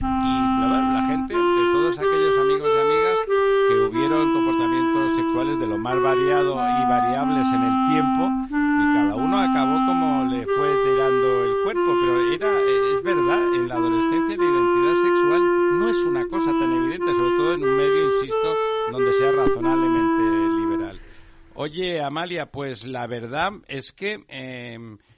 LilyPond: \new Staff \with { instrumentName = "clarinet" } { \time 4/4 \tempo 4 = 92 c'2 f'4 g'4 | a'4 g'4 e'2~ | e'4 fis'4 b4 c'4~ | c'4 d'4 c'2 |
g'2 f'4 g'4 | f'4 e'4 f'2~ | f'4 e'4 f'4 g'4 | a'4 g'4 e'2 | }